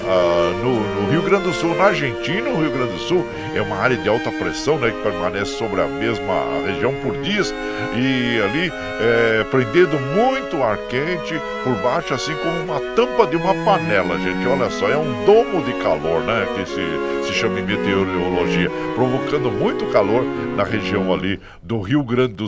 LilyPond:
<<
  \new Staff \with { instrumentName = "violin" } { \time 4/4 \tempo 4 = 90 d''4 dis''4 f''8 dis''8 d''4~ | d''4 g''2 dis''4 | f''2. fis''4 | gis''4 fis''4 e''2 |
dis''4 e''4 fis''4 dis''4 | gis''4 fis''4 e''8 dis''8 cis''4 | dis''4 cis''4. b'8 ais'4 | b'8 cis''8 gis'2 fis'4 | }
  \new Staff \with { instrumentName = "violin" } { \time 4/4 ais'2 c''4 ais'4~ | ais'2. gis'4~ | gis'1~ | gis'4 dis''4 cis''2 |
b'2 cis''4 b'4~ | b'4 ais'4 gis'4. fis'8~ | fis'4 f'4 fis'8 gis'8 ais'8 gis'8 | fis'2 f'4 cis'4 | }
  \new Staff \with { instrumentName = "viola" } { \time 4/4 f'4 g'4 f'2~ | f'4 dis'2. | cis'2. dis'4 | cis'4 gis'2.~ |
gis'2 fis'2 | e'8 dis'8 cis'4 b4 cis'4 | b8 ais8 gis4 ais8 b8 cis'4 | dis'2 cis'8 b8 ais4 | }
  \new Staff \with { instrumentName = "cello" } { \time 4/4 ais4 g4 a4 ais4 | ais,4 dis4 dis'4 c'4 | cis'2 cis4 c'4 | cis'4 c'4 cis'2 |
gis2 ais4 b4 | e4 fis4 gis4 ais4 | b4 cis'4 fis4. f8 | dis8 cis8 b,4 cis4 fis,4 | }
>>